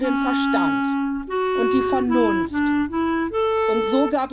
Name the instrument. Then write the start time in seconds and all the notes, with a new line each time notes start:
clarinet
0.00 C#4
1.27 F#4
2.06 E4
2.49 D4
2.89 E4
3.30 A4